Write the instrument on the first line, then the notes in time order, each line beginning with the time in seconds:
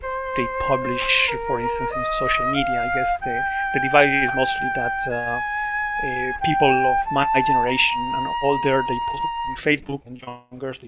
flute
0.02 C5
1.27 A#4
1.90 D#5
2.54 F5
3.20 G5
5.10 G#5
6.40 G5
7.05 A5
7.66 A#5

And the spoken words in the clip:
they publish, for instance, in social media. I guess the, the divide is mostly that uh, uh, people of my generation and older, they post in Facebook, and younger, they